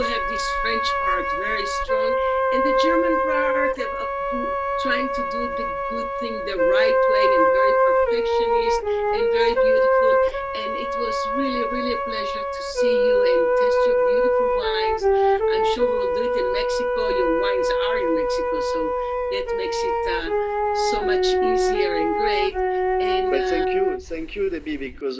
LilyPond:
\new Staff \with { instrumentName = "flute" } { \time 4/4 \tempo 4 = 80 cis''2~ cis''8 c''4.~ | c''4 cis''2.~ | cis''8. c''2 ais'4 gis'16~ | gis'16 ais'8 c''4 cis''2~ cis''16~ |
cis''4 b'2~ b'8 a'8 | g'8 a'8 b'2.~ | b'2 ais'4 gis'4 | fis'4 gis'4 fis'2 | }